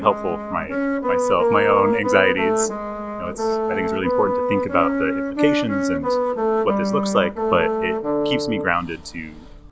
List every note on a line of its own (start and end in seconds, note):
0.00 0.67 G#3
0.68 1.01 C#4
1.01 1.35 B3
1.38 2.02 A#3
2.02 2.35 B3
2.36 2.68 A3
2.68 3.35 G#3
3.37 4.02 A3
4.02 4.67 B3
4.67 5.34 C#4
5.35 5.67 D4
5.67 6.00 C#4
6.02 6.35 B3
6.35 6.66 A3
6.66 7.33 G3
7.35 8.02 A3
8.02 8.68 D3